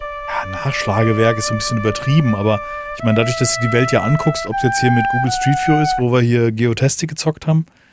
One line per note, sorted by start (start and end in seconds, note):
0.00 2.98 D5
2.98 4.48 E5
4.51 5.25 G5
5.25 6.00 F#5